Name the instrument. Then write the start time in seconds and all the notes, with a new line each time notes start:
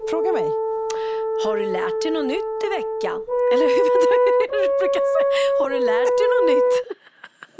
horn
0.00 A4
3.27 B4
4.48 C#5
5.69 B4